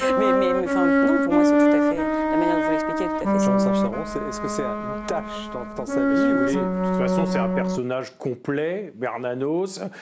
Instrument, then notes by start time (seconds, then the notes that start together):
bassoon
0.00 C4
0.64 C#4
1.29 D4
1.96 D#4
3.24 G3
3.91 G#3
5.86 C#4
6.52 F#3